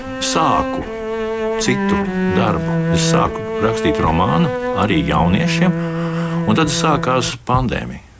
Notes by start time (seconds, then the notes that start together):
0.00 C4
0.84 A3
1.65 G3
2.06 F#3
2.44 E3
3.26 A3
4.10 B3
4.88 E3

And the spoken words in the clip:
sāku citu darbu. Es sāku rakstīt romānu arī jauniešiem Un tad sākās pandēmija.